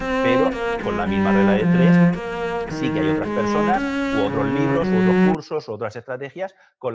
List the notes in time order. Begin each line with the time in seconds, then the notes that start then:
0.00 C4
0.52 A#3
0.81 G#3
1.06 G3
1.61 F3
2.14 A#3
2.69 D#3
3.24 G#3
3.75 C#4
4.27 C#3
4.81 F#3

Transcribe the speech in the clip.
Pero con la misma regla de tres, sí que hay otras personas u otros libros u otros cursos u otras estrategias con